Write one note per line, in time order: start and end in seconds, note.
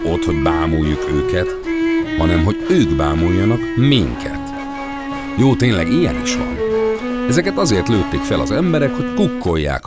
0.00 0.81 E4
0.81 1.63 F#4
1.65 2.05 E4
2.05 2.46 D#4
2.47 4.11 E4
4.12 5.74 C#4
5.74 6.56 B3
6.56 6.98 A3
7.00 7.41 B3
7.42 8.63 C#4
8.63 9.43 B3